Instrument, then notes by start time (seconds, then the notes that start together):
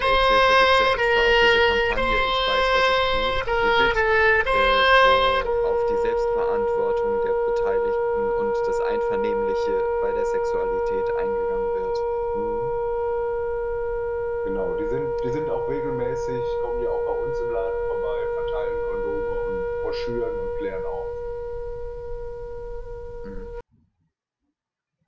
oboe
0.00 C5
0.97 A#4
1.96 C5
3.46 A#4
3.94 A4
4.45 C5
5.44 A#4